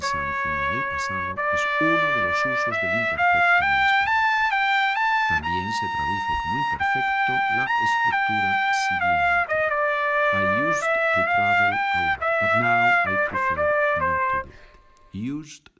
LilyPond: \new Staff \with { instrumentName = "trumpet" } { \time 4/4 \tempo 4 = 133 cis''2. d''4~ | d''2 e''4 f''4 | g''4 a''4 g''4 a''4 | ais''2. g''4~ |
g''4 ais''4 g''2 | f''4 dis''8 d''2~ d''8 | e''4 f''4 g''4 e''4 | f''4 d''8 c''8 d''4 c''4 | }